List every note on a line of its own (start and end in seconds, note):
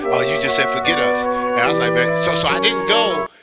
0.00 0.83 A#3
0.00 0.41 G4
0.00 0.84 C#5
0.00 0.83 E5
0.46 1.62 F#4
0.83 1.63 B3
0.83 2.46 B4
0.83 1.23 D5
1.24 1.64 C#5
1.62 2.44 E3
1.62 2.03 G4
1.62 2.45 D5
2.06 2.46 E4
2.46 3.27 F#3
2.46 2.86 C#4
2.46 3.27 A#4
2.46 3.27 C#5
2.86 3.07 D4
3.08 3.27 E4